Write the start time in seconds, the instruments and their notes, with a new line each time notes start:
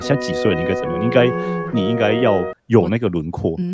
0.00 tuba B3, trombone B3, horn F#4, trumpet D#5
0.84 tuba F3, horn G#4, trumpet C#5
1.69 tuba F#3, trombone A#3, horn F#4, trumpet D#5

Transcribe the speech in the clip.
现在几岁了？你应该怎么样？你应该，你应该要有那个轮廓，